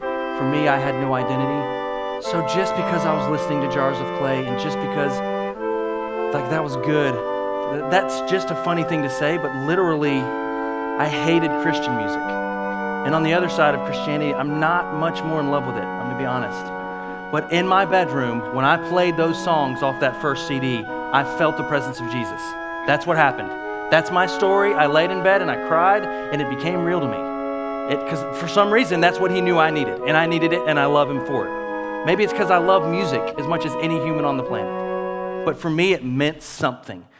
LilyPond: <<
  \new Staff \with { instrumentName = "clarinet" } { \time 4/4 \tempo 4 = 54 c''4 d''4 e''4 d''4~ | d''4 c''4 d''4 e''4 | a''4 g''4 fis''2 | e''4 fis''2.~ |
fis''8. gis''2 fis''4 gis''16~ | gis''8. fis''2 gis''4~ gis''16 | e''2 fis''4 dis''4 | gis''4 fis''8 e''8 dis''4 cis''4 | }
  \new Staff \with { instrumentName = "saxophone" } { \time 4/4 g'2 c''2 | b'4 a'4 g'2~ | g'4 a'2 b'8 ais'8 | b'4 ais'2~ ais'8. b'16~ |
b'1~ | b'4.~ b'16 cis''4 dis''4 cis''16~ | cis''2. b'4~ | b'4 cis''4 b'2 | }
  \new Staff \with { instrumentName = "saxophone" } { \time 4/4 e'4 d'4 a'2 | g'4 e'8 f'8 e'8 d'8 c'4~ | c'4 e'4 d'2 | cis'8 b8 cis'2~ cis'8. dis'16~ |
dis'8. e'2 dis'4 e'16~ | e'8. fis'8 gis'8 a'4 gis'4~ gis'16~ | gis'2 fis'2 | e'8 dis'8 cis'4 dis'8 e'8 fis'4 | }
  \new Staff \with { instrumentName = "bassoon" } { \time 4/4 c'4 b4 a8 g8 f4 | g4 a4 b4 c'4~ | c'4 cis'4 d'4 g4~ | g4 fis2~ fis8. b16~ |
b8. e8 fis8 gis8 e8 b4 e'16~ | e'8. dis'4 cis'4 c'4 cis'16~ | cis'2 ais4 b4 | gis4 ais4 b4 fis4 | }
>>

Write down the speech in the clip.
For me, I had no identity. So just because I was listening to Jars of Clay and just because like that was good, that's just a funny thing to say, but literally I hated Christian music. And on the other side of Christianity, I'm not much more in love with it, I'm gonna be honest. But in my bedroom, when I played those songs off that first CD, I felt the presence of Jesus. That's what happened. That's my story. I laid in bed and I cried, and it became real to me. Because for some reason, that's what he knew I needed, and I needed it, and I love him for it. Maybe it's because I love music as much as any human on the planet. But for me, it meant something.